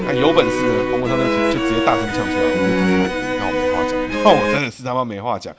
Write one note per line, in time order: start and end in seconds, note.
0.00 1.03 B2
0.00 1.04 D#4
0.00 1.05 F#4
0.00 1.02 B4
1.04 1.55 G#3
1.04 2.07 E4
1.04 1.55 B4
1.04 1.56 E5
1.55 2.07 A#3
1.55 2.06 C#5
1.55 4.08 F#5
2.07 2.54 B3
2.07 2.56 D#4
2.07 2.85 B4
2.54 3.04 F#3
2.54 3.07 C#4
2.85 3.08 A#4
3.07 4.09 B3
3.07 4.58 D#4
3.07 4.09 B4
4.08 4.58 G#3
4.08 4.58 C5
4.08 4.58 G#5